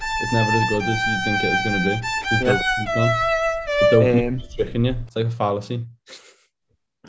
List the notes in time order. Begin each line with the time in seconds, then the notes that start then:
0.00 A5
0.79 G5
2.02 A5
2.23 G5
2.45 F#5
2.86 E5
3.66 D5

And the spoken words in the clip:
it's never as good as you think it is going to be because Yeah. the dopamine's gone. The dopamine's Um, tricking you. It's like a fallacy.